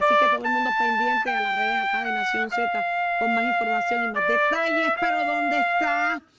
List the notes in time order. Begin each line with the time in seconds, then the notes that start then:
0.00 D5
0.43 A5
1.26 G5
2.04 F#5
2.51 F5
4.14 D5
4.55 E5
4.96 F5